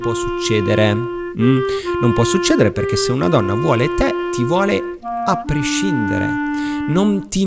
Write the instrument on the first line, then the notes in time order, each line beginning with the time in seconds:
clarinet
0.00 F4
1.38 G4
1.82 F4
2.73 G4
3.17 F4
4.99 A#3
5.44 D4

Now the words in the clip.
può succedere. Mm? Non può succedere perché se una donna vuole te, ti vuole a prescindere. Non ti